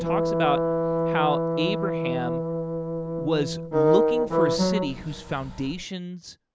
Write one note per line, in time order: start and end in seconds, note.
0.00 3.70 E3
3.70 4.26 D#3
4.29 4.57 E3
4.57 4.85 F#3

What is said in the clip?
talks about how Abraham was looking for a city whose foundations